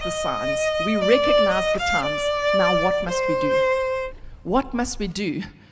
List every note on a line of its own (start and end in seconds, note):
0.00 1.01 D#5
1.01 1.50 D5
1.50 1.76 D#5
1.79 2.02 F5
2.02 3.05 D5
3.08 4.11 C5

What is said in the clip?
the signs, we recognize the times, now what must we do? What must we do